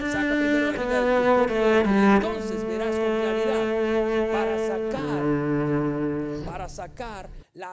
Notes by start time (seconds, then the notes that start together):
0.00 D4
0.76 B3
1.48 A3
1.84 G3
2.21 A3
4.96 D3